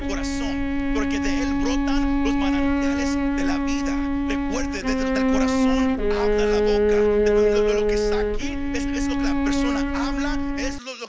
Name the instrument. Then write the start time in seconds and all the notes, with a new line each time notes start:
viola
0.00 C#4
4.82 C4
5.98 G#3
8.41 C#4